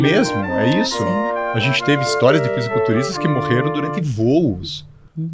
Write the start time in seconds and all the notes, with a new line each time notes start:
0.00 D#4 G4 A#4 G5
0.23 D4 F4
0.43 C4 D#4 C5 A5
0.89 A#3 F4 D5 A#5
1.35 G5
1.58 E4 C#5
1.79 F4 D5 F5
2.05 A3
2.24 G3 A#4 E5
2.67 A3 A4 C#5
2.93 G4
3.13 D3 F4 A4 D5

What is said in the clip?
mesmo, é isso. Sim. A gente teve histórias de fisiculturistas que morreram durante voos. Uhum.